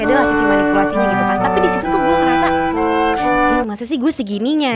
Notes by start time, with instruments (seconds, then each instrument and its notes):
0.00 bassoon D3, clarinet D4, oboe F#4, flute D5
0.92 bassoon G3, clarinet B3, oboe G4
1.37 bassoon F#3, oboe A4
1.81 bassoon E3, clarinet E4, oboe B4, flute G5
2.71 bassoon A3, oboe C5, flute F#5
3.16 bassoon B3, clarinet D4, oboe D5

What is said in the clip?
ada lah sisi manipulasinya gitu kan. Tapi di situ tuh gue ngerasa anjing masa sih gue segininya?